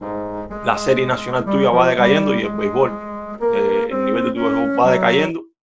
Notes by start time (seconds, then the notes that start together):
0.00 G#2
0.49 G#3
1.45 G3
1.70 F3
1.97 G3
2.41 G#3
3.39 A#3
3.89 C4
4.34 C#4
4.83 F#3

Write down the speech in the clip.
la serie nacional tuya va decayendo y el béisbol, el nivel de tu béisbol va decayendo